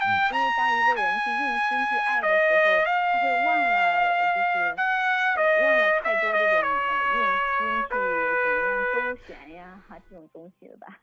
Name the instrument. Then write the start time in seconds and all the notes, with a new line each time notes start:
trumpet
0.00 G5
0.32 A#5
0.96 G#5
2.22 D#5
2.85 F5
4.76 F#5
5.36 D#5
6.04 E5
6.32 D#5
6.62 C#5
7.90 B4